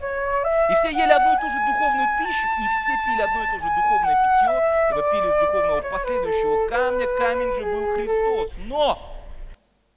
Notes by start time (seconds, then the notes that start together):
0.00 C#5
0.44 E5
0.92 F#5
1.37 G#5
2.24 A5
3.60 G#5
4.03 F#5
4.47 E5
4.91 D5
5.82 C#5
6.04 B4
6.24 A4
6.73 B4
7.60 G#4
8.05 A4